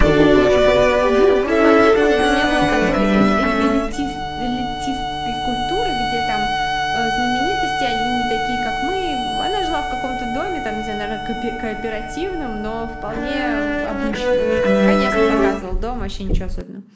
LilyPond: <<
  \new Staff \with { instrumentName = "violin" } { \time 4/4 \tempo 4 = 123 d''2. e''4 | fis''2 e''2 | fis''1~ | fis''1~ |
fis''1~ | fis''1~ | fis''1~ | fis''2 e''2 | }
  \new Staff \with { instrumentName = "violin" } { \time 4/4 a'4 b'2 a'4~ | a'4 b'2 a'4~ | a'1~ | a'1~ |
a'1~ | a'1~ | a'1~ | a'4 b'2 a'8 g'8 | }
  \new Staff \with { instrumentName = "viola" } { \time 4/4 fis'2 g'4 e'4 | d'2. cis'4 | d'1~ | d'1~ |
d'1~ | d'1~ | d'1~ | d'2. cis'4 | }
  \new Staff \with { instrumentName = "cello" } { \time 4/4 d'4 b2 cis'4 | d'8 cis'8 b8 a8 g4 a4 | d1~ | d1~ |
d1~ | d1~ | d2. d'4~ | d'8 cis'8 b8 a8 g4 a4 | }
>>